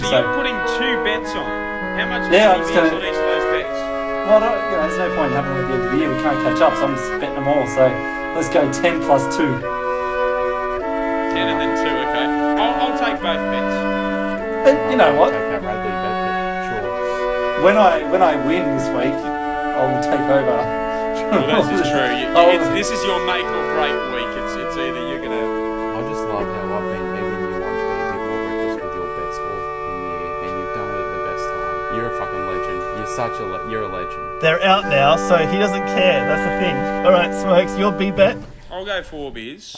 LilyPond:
<<
  \new Staff \with { instrumentName = "flute" } { \time 4/4 \tempo 4 = 50 b'2 cis''8 dis''8 e''4 | dis''2 cis''2 | d''4 e''4 fis''4 e''4~ | e''4 fis''4 d''4 e''4 |
fis''4 e''4 fis''8 e''8 d''4~ | d''4 cis''2. | d''1~ | d''4 b'2. | }
  \new Staff \with { instrumentName = "oboe" } { \time 4/4 fis'4 gis'4. c''8 cis''4~ | cis''4 c''4 gis'4. ais'8 | b'4 a'2 b'4 | a'4 cis''4 b'4 a'4~ |
a'2. b'4~ | b'4 a'2.~ | a'1~ | a'4 g'2. | }
  \new Staff \with { instrumentName = "cello" } { \time 4/4 dis'2 e'8 fis'8 gis'4 | a'8 fis'8 dis'8 e'16 fis'16 e'2 | fis'4 e'4 d'8 cis'8 d'4 | cis'4 fis'2 e'4 |
d'4 cis'4 d'8 e'8 fis'4 | e'2 fis'4 g'8 e'8 | fis'1~ | fis'4 d'2. | }
  \new Staff \with { instrumentName = "bassoon" } { \time 4/4 b8 ais8 gis8 fis8 e8 dis8 cis4 | fis4 gis4 cis4 cis'4 | b4 cis'4 d'4 g4 | a4 fis4 b4 cis'4 |
d'4 a4 d'8 cis'8 b8 a8 | gis8 e8 a4 fis4 a4 | d1~ | d4 g2. | }
>>